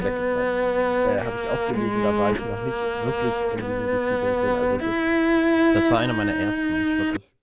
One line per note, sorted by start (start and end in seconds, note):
0.00 1.18 B3
1.18 1.74 A#3
1.74 2.34 G#3
2.38 3.58 A#3
3.61 4.79 B3
4.79 5.95 E4
5.95 7.15 D#4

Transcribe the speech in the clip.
Blackest Night. Äh, Habe ich auch gelesen, da war ich noch nicht wirklich in diesem DC-Ding drin. Also es ist. Das war einer meiner ersten. Ich glaube,